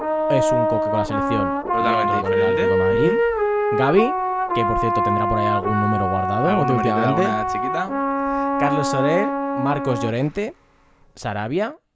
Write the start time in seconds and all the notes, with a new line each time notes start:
0.00 D#4
1.09 C#4
1.67 F4
2.25 A#4
3.37 G#4
3.96 F#4
4.49 F4
5.63 F#4
7.88 C#4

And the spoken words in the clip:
es un Coque con la selección y Totalmente otro con el. Atlético de Madrid. Gaby, que por cierto tendrá por ahí algún número guardado Algún alguna chiquita. Carlos Soler, Marcos Llorente, Sarabia